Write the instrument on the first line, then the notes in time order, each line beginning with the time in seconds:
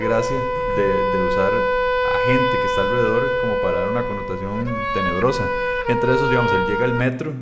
oboe
0.00 B4
4.65 C#5
5.26 B4
5.84 A#4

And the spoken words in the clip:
gracia de, de usar a gente que está alrededor como para dar una connotación tenebrosa. Entre esos, digamos, él llega al metro